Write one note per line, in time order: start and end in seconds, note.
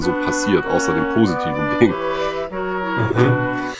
0.00 0.61 B3
0.00 0.62 D4
0.00 1.54 F#4
0.00 0.64 B4
0.63 1.25 A#3
0.63 1.24 C#4
0.63 1.25 C#5
1.24 1.55 B3
1.24 1.87 B3
1.24 1.87 D5
1.54 1.86 D4
1.54 1.84 D5
1.84 2.49 E3
1.84 2.48 G4
1.84 2.47 B4
1.84 2.17 C#5
2.17 2.33 D5
2.34 2.50 E5
2.49 3.12 F#3
2.49 2.81 F#4
2.49 3.13 A#4
2.49 3.13 C#5
2.81 3.11 E4
3.11 3.74 B2
3.11 3.73 D4
3.11 3.75 F#4
3.11 3.75 B4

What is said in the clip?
so passiert, außer dem positiven Ding? Mhm.